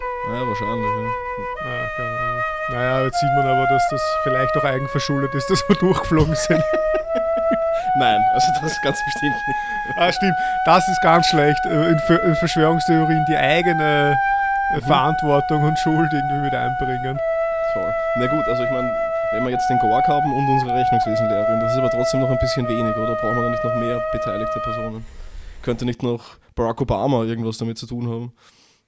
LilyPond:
\new Staff \with { instrumentName = "flute" } { \time 4/4 \tempo 4 = 77 b'2 dis''2 | f''4 dis''4 cis''2 | dis''4 e''4 fis''4 gis''4~ | gis''4 fis''2 e''4 |
fis''4. g''4. fis''4~ | fis''2 e''2~ | e''4 fis''4 gis''8 fis''8 e''4~ | e''4 dis''2. | }